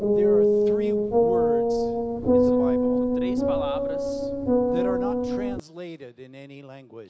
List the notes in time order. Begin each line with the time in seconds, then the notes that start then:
0.00 G#3
1.11 A#3
2.26 B3
3.37 C#4
4.46 B3